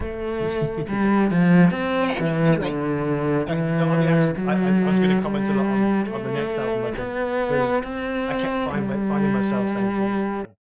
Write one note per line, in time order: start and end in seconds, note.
0.00 0.86 A3
0.88 1.30 G3
1.30 1.70 F3
1.70 2.14 C4
2.19 2.60 E3
2.60 3.47 D3
3.47 4.34 E3
4.36 5.23 F#3
5.23 6.06 G3
6.06 6.93 A3
6.98 7.83 B3
7.83 8.70 C4
8.71 10.45 G3